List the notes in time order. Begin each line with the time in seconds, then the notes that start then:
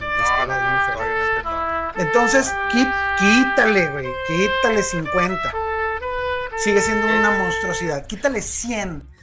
0.00 D5
0.48 G4
0.98 A4
1.44 E4
1.94 A4
2.45 G4
4.03 C5
5.04 D5
5.28 E5
5.52 A4
6.00 B4
6.51 A4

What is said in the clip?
la historia no, no, obviamente no. Entonces, quítale, güey, quítale 50. Sigue siendo una monstruosidad. Quítale 100